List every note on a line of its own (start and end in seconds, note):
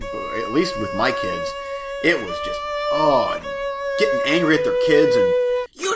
0.01 2.27 C#5
2.27 3.40 D5
3.43 4.53 C#5
4.53 5.66 B4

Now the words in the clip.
at least with my kids, it was just oh, getting angry at their kids and you